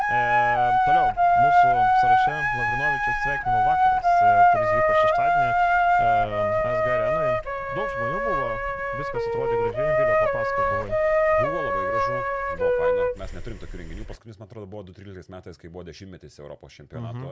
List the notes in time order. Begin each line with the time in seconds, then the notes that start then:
0.00 G#5
0.55 F#5
1.16 F5
1.73 F#5
2.27 G#5
3.43 F#5
4.02 F5
4.55 D#5
5.11 F5
6.27 D#5
7.45 C#5
9.14 A#4
9.74 D#5
10.25 C#5
10.89 D#5
11.43 C#5
12.58 B4